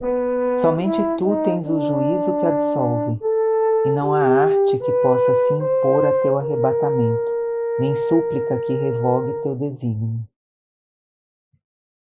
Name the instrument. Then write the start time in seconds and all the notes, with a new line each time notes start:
horn
0.01 B3
0.81 E4
1.22 D#4
1.64 D4
3.20 A4
4.01 G4
4.80 B4
5.60 C5
6.40 A#4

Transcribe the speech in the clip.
Somente tu tens o juízo que absolve, e não há arte que possa se impor a teu arrebatamento, nem súplica que revogue teu desígnio.